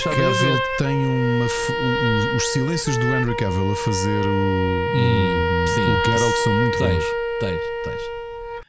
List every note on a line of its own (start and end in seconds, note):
0.00 0.82 C5
0.83 2.85 A#4
2.85 3.26 A4
3.26 8.60 A#4